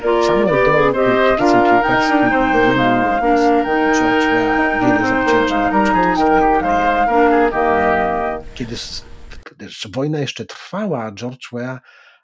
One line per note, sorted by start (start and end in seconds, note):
0.00 0.47 A#3
0.00 0.49 F4
0.00 0.45 A#4
0.00 0.93 D5
0.46 0.93 B3
0.46 0.72 G4
0.46 0.91 D5
0.73 0.95 G#4
0.92 1.37 C4
0.92 1.37 G4
0.92 1.38 C5
0.92 1.39 D#5
1.37 1.82 D4
1.37 1.80 F4
1.37 2.30 A#4
1.37 1.82 F5
1.80 3.17 D#4
1.80 2.73 G5
1.87 2.09 D#4
2.09 2.31 D4
2.30 2.52 C4
2.30 3.21 C5
2.52 2.74 A#3
2.75 3.20 G#3
2.75 3.63 F5
3.20 3.64 A#3
3.20 3.67 D4
3.20 5.05 A#4
3.63 4.55 D#3
3.63 7.08 D#4
3.63 5.45 G5
4.56 4.79 D#4
4.80 5.01 D4
5.01 5.23 C4
5.01 5.71 C5
5.25 5.48 A#3
5.48 5.71 G#3
5.48 5.70 F5
5.70 5.94 G3
5.70 5.93 A#4
5.70 6.16 A#5
5.93 6.16 F3
5.93 6.15 G#4
6.16 6.62 D#3
6.16 6.40 A#4
6.16 6.60 G5
6.40 6.63 G4
6.60 7.07 G#3
6.60 7.06 C5
6.60 7.51 F5
7.06 7.52 A#3
7.06 7.51 D4
7.06 7.29 A#4
7.30 7.51 G#4
7.51 8.43 D#3
7.51 8.42 A#3
7.51 8.42 G4
7.51 8.41 D#5